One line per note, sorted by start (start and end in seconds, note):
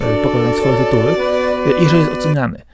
0.00 0.60 D4
0.00 2.34 F#4
0.00 1.17 A4
0.00 2.34 D5
0.60 1.16 C#4
1.16 2.34 B3
1.16 2.34 B4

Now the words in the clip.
pokazując swoje tytuły i że jest oceniany.